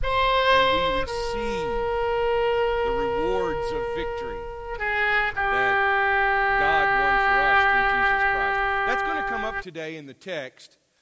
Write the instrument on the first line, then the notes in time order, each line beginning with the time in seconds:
oboe
0.02 C5
1.07 A#4
4.78 G#4
5.35 G4